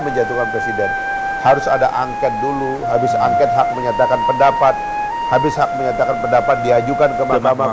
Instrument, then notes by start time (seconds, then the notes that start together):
flute
0.00 G5
1.85 G#5
2.81 F5
3.72 A#5
4.64 G#5
5.09 A#5
5.55 F5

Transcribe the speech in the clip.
menjatuhkan presiden. Harus ada angket dulu, habis angket hak menyatakan pendapat, habis hak menyatakan pendapat diajukan ke Mahkamah,